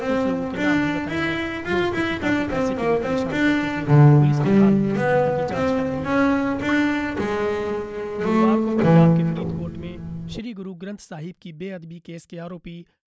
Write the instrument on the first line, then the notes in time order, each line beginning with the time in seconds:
double bass
0.00 C4
0.57 D4
1.09 E4
1.64 F4
1.93 E4
2.21 D4
2.50 C4
2.77 A#3
3.02 C4
3.31 D4
3.87 D3
4.43 G3
4.96 B3
5.52 C4
6.04 C#4
6.62 D4
7.18 G#3
8.25 A3
8.83 E3